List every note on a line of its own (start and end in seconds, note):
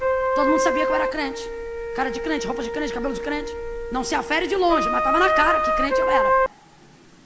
0.00 1.13 C5
1.13 4.68 A#4
4.68 5.87 D#5
5.89 6.46 C5